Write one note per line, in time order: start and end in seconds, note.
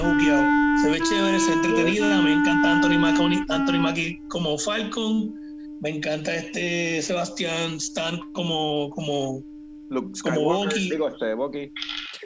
0.01 0.97 D4
0.97 1.95 E4
1.98 3.45 D4
3.46 3.94 C#4
3.94 12.05 D4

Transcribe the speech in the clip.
juqueado. Se ve chévere, se ve entretenida. Me encanta Anthony Mackie, Anthony Mackie como Falcon. Me encanta este Sebastián Stan como, como Luke como Bucky. digo, este, Bucky.